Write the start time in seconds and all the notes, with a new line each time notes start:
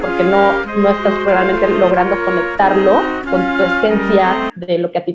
0.00 C#4 F4 G#4 F5
0.32 G4 A#4
0.63 G#3 G#4 C5 D#5
0.98 F#4
1.27 A3 F4 F5
1.62 D#5
1.93 A#3 A#4 C#5
2.57 C4 D#4 G#4 D#5
2.93 F#4
3.21 C#4 F4 F5
3.88 G3 A#4 D#5
4.20 A3 C4 C5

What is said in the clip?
Porque no, no estás realmente logrando conectarlo con tu esencia de lo que a ti